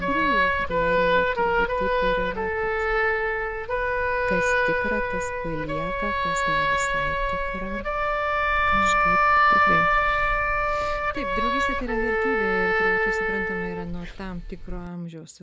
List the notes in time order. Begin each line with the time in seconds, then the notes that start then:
0.00 C#5
0.69 B4
1.36 A#4
1.68 B4
2.35 A4
3.68 B4
5.67 C#5
7.83 D5
11.14 C#5
11.87 A4